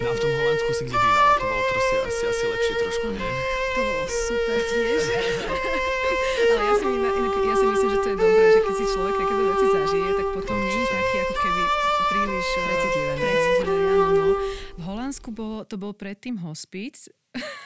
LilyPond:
\new Staff \with { instrumentName = "viola" } { \time 4/4 \tempo 4 = 132 ais'2 d''4 c''4~ | c''8 ais'2~ ais'8 c''4~ | c''4 ais'2. | c''2 ais'8 gis'8 g'4~ |
g'2 a'4 g'4~ | g'2. c''4~ | c''4 d''2 c''4~ | c''4 b'4 g'2 | }